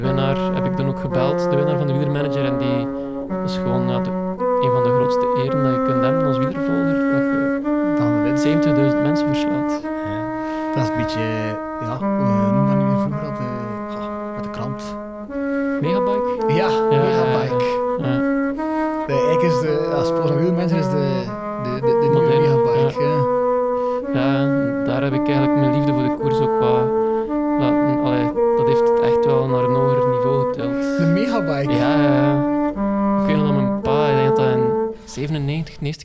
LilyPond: \new Staff \with { instrumentName = "bassoon" } { \time 4/4 \tempo 4 = 55 fis4 f4 cis4 fis4 | b4 c'4 cis'4 d'4~ | d'4 dis'2 g4 | gis2 cis'8 b8 a4 |
b8 cis'8 dis'8 b8 e4 fis8 gis8 | ais4 b4 cis'4 d'4 | a4 d'4 ais4 b4 | cis'4 d'4 g4 a4 | }